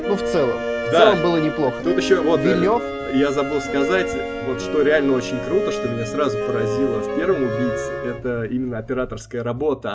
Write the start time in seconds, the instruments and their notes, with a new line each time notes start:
0.00 tuba A#3, cello F4, clarinet A#4, violin D5
1.81 tuba C4, cello D#4, clarinet G#4, violin D#5
2.72 cello C#4, tuba C#4, violin F5
3.65 tuba A#3, clarinet A#4
4.57 tuba F#3, violin D#5
5.48 tuba G#3, clarinet G#4
6.39 cello C4
7.08 violin C#5
7.29 tuba C#3, cello F4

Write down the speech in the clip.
Ну, в целом. В да. целом было неплохо. Тут еще вот... Э, Вильнев? Я забыл сказать, вот что реально очень круто, что меня сразу поразило в первом «Убийце», это именно операторская работа.